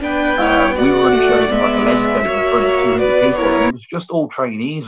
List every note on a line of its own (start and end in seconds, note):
0.00 1.12 B3
0.00 0.37 D4
0.00 0.40 B4
0.00 0.77 G5
0.38 0.74 E4
0.38 0.75 C#5
0.74 1.48 F#4
0.74 2.23 D5
0.74 1.51 F#5
1.12 1.49 A3
1.48 2.25 G#3
1.48 2.22 B3
1.48 2.98 E5
2.22 2.99 A#3
2.22 3.33 F#4
2.22 2.98 C#5
2.98 3.71 B3
2.98 3.35 B4
2.98 3.35 D5
3.35 3.71 E4
3.35 3.71 A#4
3.35 3.71 C#5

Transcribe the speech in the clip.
Uh, we were running shows in like a leisure centre in front of 200 people, and it was just all trainees.